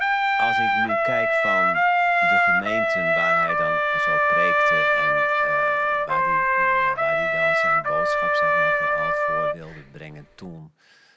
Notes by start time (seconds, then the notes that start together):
0.00 G5
0.88 E5
1.74 F5
2.64 E5
3.47 D5
6.09 C5
6.96 E5
7.84 D5